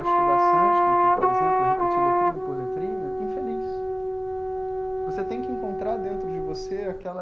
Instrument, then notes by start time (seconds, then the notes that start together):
trombone
0.00 F4
1.21 F#4
1.78 F4
2.34 F#4